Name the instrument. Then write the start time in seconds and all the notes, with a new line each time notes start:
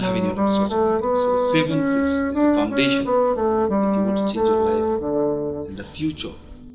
bassoon
0.00 F#3
0.35 G3
0.68 A3
1.00 B3
1.68 C#4
2.33 D4
2.70 C#4
3.05 B3
3.35 A3
3.68 G3
4.34 A3
4.99 D3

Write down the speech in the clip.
have any other source of income. So, savings is, is a foundation if you want to change your life in the future